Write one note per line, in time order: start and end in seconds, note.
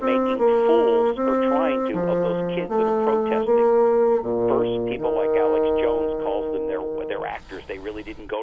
0.00 0.38 C4
0.38 1.15 A#3
1.15 1.92 C4
1.93 2.68 F3
2.68 3.45 A3
3.45 4.22 A#3
4.22 4.98 A#2
4.98 7.28 D#3